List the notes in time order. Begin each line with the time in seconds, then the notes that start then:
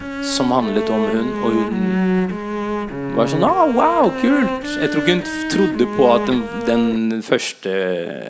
0.00 C#4
0.60 A3
1.17 G#3
1.71 F#3
2.31 G#3
2.90 C#3
3.49 A#3
4.04 C4
4.62 D4
5.22 D#4
5.74 G#3
6.33 A#3